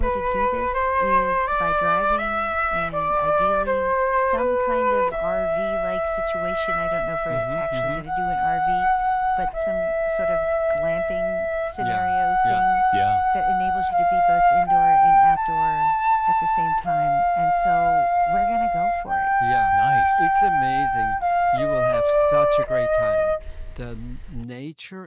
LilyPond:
\new Staff \with { instrumentName = "flute" } { \time 4/4 \tempo 4 = 82 b'4 c''4 d''4 e''4 | d''4 c''4 b'4 e''4~ | e''2. fis''4~ | fis''4 e''2. |
fis''2. f''4 | g''4 a''2 f''4~ | f''2 g''2~ | g''4 f''8 dis''8 d''4 dis''4 | }